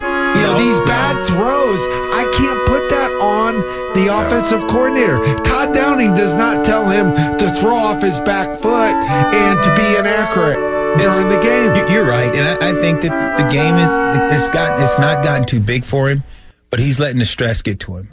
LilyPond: <<
  \new Staff \with { instrumentName = "flute" } { \time 4/4 \tempo 4 = 124 cis''2. dis''4~ | dis''1~ | dis''8 e''4 cis''2 fis''8~ | fis''1~ |
fis''4.~ fis''16 a''4 g''8 fis''8 e''16~ | e''4.~ e''16 d''2~ d''16~ | d''2. e''4 | fis''2 d''2 | }
  \new Staff \with { instrumentName = "oboe" } { \time 4/4 gis'4 ais'2 b'4~ | b'1~ | b'4. a'2~ a'8~ | a'1~ |
a'2~ a'8. d''4~ d''16~ | d''8. cis''4 a'2~ a'16~ | a'2. g'4 | fis'1 | }
  \new Staff \with { instrumentName = "clarinet" } { \time 4/4 f'2 fis'2~ | fis'1~ | fis'8 e'2. d'8~ | d'1~ |
d'4.~ d'16 e'4 d'4 b'16~ | b'8. a'4 fis'2~ fis'16~ | fis'2. e'8 d'8 | cis'2 b2 | }
  \new Staff \with { instrumentName = "bassoon" } { \time 4/4 cis'4 ais4 fis4 b4~ | b1 | a8 gis4 a2 d8~ | d1~ |
d8. d'4 cis'4 b8 a8 g16~ | g8. a4 d2~ d16~ | d2 d'4 cis'8 b8 | ais2 b2 | }
>>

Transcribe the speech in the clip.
You no, know, these bad no. throws, I can't put that on the offensive no. coordinator. Todd Downing does not tell him to throw off his back foot and to be inaccurate during the game. You're right, and I, I think that the game is it's gotten it's not gotten too big for him, but he's letting the stress get to him.